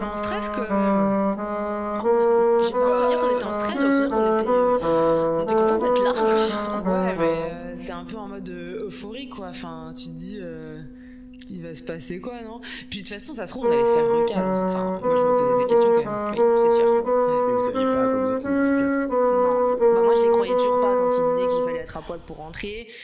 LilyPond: \new Staff \with { instrumentName = "bassoon" } { \time 4/4 \tempo 4 = 88 gis4 g4 gis4 ais4 | b4 gis8 cis'8 a8 b8 e4 | a8 b8 a8 gis8 fis8 e8 b4~ | b1~ |
b1 | ais4 fis4 b4 ais8 gis8 | ais4 b4 c'4 cis'4 | b4 ais4 b2 | }